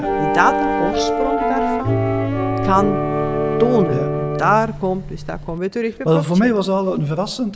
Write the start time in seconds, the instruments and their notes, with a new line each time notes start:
0.00 tuba G3, viola D4, saxophone A#4, flute G5
0.90 tuba A3, saxophone A4, flute F5
1.38 viola B3
1.81 tuba A2, viola C#4, saxophone G4, flute E5
2.29 saxophone F#4, flute D5
2.74 tuba D3, viola A3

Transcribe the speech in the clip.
die data, oorsprong daarvan, kan tonen. En daar komt, dus daar komen we terug bij voor mij was al een verrassend